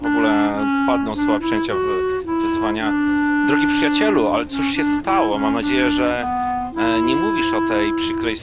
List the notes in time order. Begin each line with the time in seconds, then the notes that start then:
0.00 D4
0.52 C#4
1.14 D4
1.39 E4
1.68 F#4
2.23 E4
2.79 D4
4.48 C#4
4.73 D4
5.04 E4
5.31 C#4
5.59 D4
6.17 B3
6.72 E4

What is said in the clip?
w ogóle padną słowa przyjęcia wyzwania. Drogi przyjacielu, ale cóż się stało? Mam nadzieję, że e, nie mówisz o tej przykrej